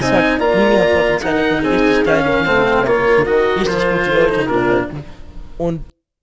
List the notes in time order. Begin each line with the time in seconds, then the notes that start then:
0.00 C4 D#4 D#5 G#5
0.39 A#3 F4 D5 A#5
1.21 D#4 A#4 F#5
1.60 C4 G#4 G#5
2.05 C#4 F5
2.24 A#4
2.44 A3 C4 C5
2.85 A#3 F4 A#4 C#5
3.25 D#3 F#4 D#5
3.66 F3 F4 C5
4.07 A4
4.29 D#4
4.46 A#2 D4 F4 A#4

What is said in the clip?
gesagt, Mimi hat Potenzial, der könnte richtig geile Videos machen, so richtig gut die Leute unterhalten. Und